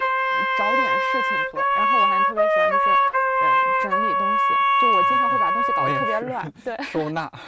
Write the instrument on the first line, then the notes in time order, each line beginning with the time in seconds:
trumpet
0.00 C5
1.55 C#5
2.36 D#5
2.70 C#5
3.13 C5
3.89 C#5